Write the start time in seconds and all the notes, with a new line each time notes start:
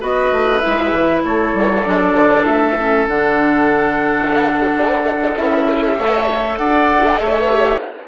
0.00 B3 F#4 B4 D#5
0.31 A3
0.58 E4 E5
0.66 G#3
0.92 E3
1.24 A3 A4 C#5
1.53 G3
1.83 F#3 D4 D5
2.14 D3
2.45 A3 E5
2.78 C#4
3.07 D3 D4 F#5
4.74 D4
5.35 C#4 E4 E5
5.98 A3 A4 C#5
6.57 D4 D5 F#5
7.18 A3 C#5 E5
7.49 G4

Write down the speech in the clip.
Mujrimiinti war maxaa saqara idin geliyey maxaase sababta saqara ku gasheen maxay ahayd? Waxay odhanayaan